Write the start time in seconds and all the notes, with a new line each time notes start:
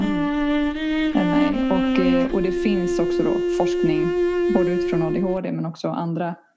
0.00 D4
0.74 D#4
1.14 D4
1.52 C4
2.29 F4